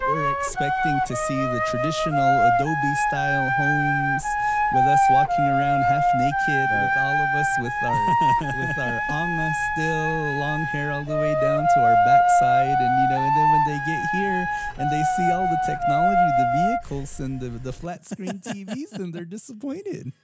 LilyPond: \new Staff \with { instrumentName = "flute" } { \time 4/4 \tempo 4 = 114 cis''4 fis''4 dis''2 | f''4 gis''4 g''2 | gis''4 g''4 f''2 | g''2~ g''8 gis''8 ais''4 |
gis''1~ | gis''4 dis''4 f''2 | fis''4 a''4 gis''2 | fis''2 f''2 | }